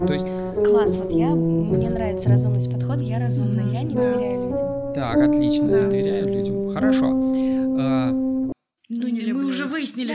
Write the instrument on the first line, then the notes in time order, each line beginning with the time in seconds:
tuba
0.00 F#3
0.55 G#3
0.84 F#3
1.10 E3
1.69 F#3
2.26 B2
3.95 B3
4.50 C#4
5.12 D4
5.67 G3
6.80 C4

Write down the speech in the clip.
То есть, Класс, вот я, мне нравится разумность подхода, я разумная, Мгм, я не да. доверяю людям. так, отлично, Да. не доверяю людям. Хорошо. А, ну, Не мы люблю уже выяснили, Да.